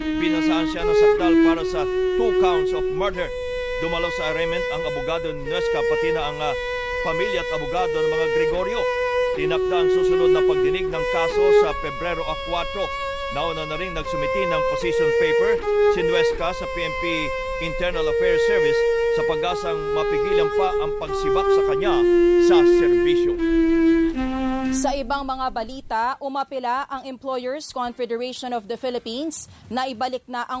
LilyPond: \new Staff \with { instrumentName = "viola" } { \time 4/4 \tempo 4 = 77 dis'4 gis'8 e'8 fis'2 | b'2. ais'4 | b'2 ais'4 b'4 | fis'2 b'8 gis'8 cis''4~ |
cis''2 c''4 ais'4 | gis'8 ais'8 c''2 ais'4~ | ais'4 gis'2 g'4 | f'2 e'4 c'4 | }